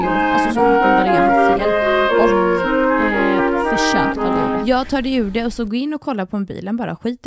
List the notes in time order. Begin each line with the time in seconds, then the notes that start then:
0.00 G#3 D#4 C5 G#5
0.55 A#3 C#4 A#4 F#5
0.79 C4 D#4
1.05 C#4 F4 G#4 F5
1.29 G4 A#4
1.57 G#3 G#4 C5 D#5
1.81 F#4
2.08 A#3 F4 C#5
2.35 A#4
2.58 C4 D#4 C5
2.88 G#4
3.11 C#4 F4 A#4
3.36 G4
3.52 F4
3.62 D#4 G4
3.91 C#4
4.14 G#3 C4 D#4 G#4